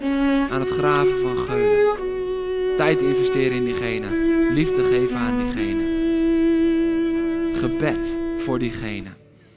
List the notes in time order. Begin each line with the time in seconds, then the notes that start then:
0.00 C#4
0.48 F#4
1.47 G#4
1.97 F#4
4.08 E4
4.60 F#4
5.09 B3
5.57 E4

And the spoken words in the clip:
aan het graven van geulen. Tijd investeren in diegene. Liefde geven aan diegene. Gebed voor diegene.